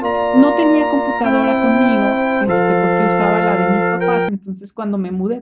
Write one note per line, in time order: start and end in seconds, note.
0.00 1.22 A#3
0.00 1.22 F4
0.00 1.23 D5
0.00 1.24 A#5
1.22 2.45 C4
1.22 2.45 E4
1.22 4.29 C5
1.22 2.47 G5
2.47 4.29 F3
2.47 3.99 A4
2.47 4.00 F5
3.99 4.29 A#4
3.99 4.29 G5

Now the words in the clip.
No tenía computadora conmigo, este, porque usaba la de mis papás, entonces cuando me mudé,